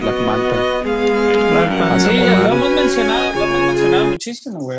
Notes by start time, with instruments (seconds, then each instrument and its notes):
0.00 viola B3, cello B3, violin F#4 D#5
0.83 cello G#3, violin G#4 F5
1.68 cello F#3, viola C#4, violin A#4 F#5
2.07 viola F#4
2.49 cello C#4, violin B4 G#5
2.94 violin C#5
3.11 violin D#5
3.33 cello C#3, viola F4, violin C#5
3.74 violin G#4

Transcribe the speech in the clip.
Black Manta. En Black Sí, lo hemos mencionado, lo hemos mencionado muchísimo, güey.